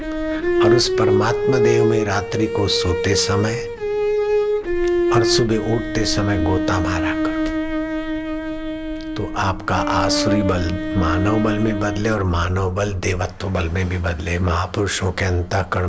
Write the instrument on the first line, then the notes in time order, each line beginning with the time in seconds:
viola
0.00 D#4
0.42 F4
0.85 F#4
1.25 G#4
2.09 A#4
3.77 G#4
4.64 F4
5.49 D#4
9.74 D4
10.56 D#4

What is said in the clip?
और उस परमात्मा देव में रात्रि को सोते समय और सुबह उठते समय गोता मारा करो। तो आपका आसुरी बल मानव बल में बदले और मानव बल देवत्व बल में भी बदले। महापुरुषों के अंतकरण